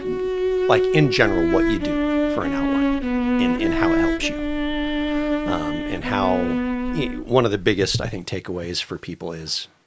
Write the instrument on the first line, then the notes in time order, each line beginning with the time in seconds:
viola
0.00 F#4
1.21 E4
1.79 D4
2.41 C#4
3.01 B3
3.59 E4
4.21 D4
6.02 B3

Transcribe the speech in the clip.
like in general, what you do for an outline and, and how it helps you. Um, and how one of the biggest, I think, takeaways for people is,